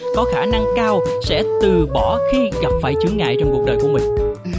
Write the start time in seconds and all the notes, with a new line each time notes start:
0.00 B4
1.26 A4
1.88 C#5
2.51 B4
2.83 A4
3.10 G#4